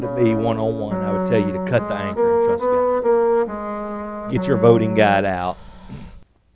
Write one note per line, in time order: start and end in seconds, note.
0.00 0.87 C#3
0.89 1.75 F#3
1.75 2.15 G#3
2.15 2.58 A#3
2.58 3.02 B3
3.02 3.46 A#3
3.46 4.33 G#3
4.34 5.21 F#3